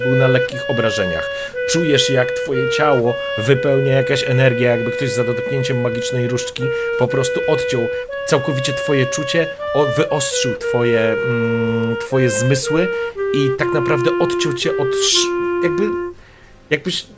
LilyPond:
\new Staff \with { instrumentName = "clarinet" } { \time 4/4 \tempo 4 = 119 b'4 cis''2 b'4~ | b'4 ais'4 cis''4 b'4~ | b'1~ | b'4 ais'4 b'2 |
cis''2. d''4 | cis''8 b'8 ais'2. | c''4 ais'4 g'4 f'4~ | f'4 g'4 f'2 | }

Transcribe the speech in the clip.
był na lekkich obrażeniach. Czujesz, jak twoje ciało wypełnia jakaś energia, jakby ktoś za dotknięciem magicznej różdżki po prostu odciął całkowicie twoje czucie, o, wyostrzył twoje, mm, twoje zmysły i tak naprawdę odciął cię od jakby jakbyś,